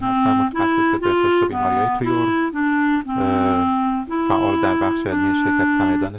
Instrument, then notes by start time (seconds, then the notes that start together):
clarinet
0.00 C4
0.51 E4
1.00 F4
1.50 B3
2.02 E4
2.51 D4
3.05 C4
4.07 E4
5.08 D4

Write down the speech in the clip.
هستم متخصص بهداشت و بیماری های تویور فعال در بخش علمی شرکت صنایدان